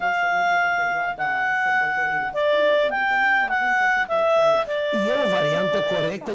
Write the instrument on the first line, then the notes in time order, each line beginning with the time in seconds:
clarinet
0.00 F5
1.17 F#5
2.33 D5
2.90 G5
3.48 F#5
4.08 E5
4.66 D5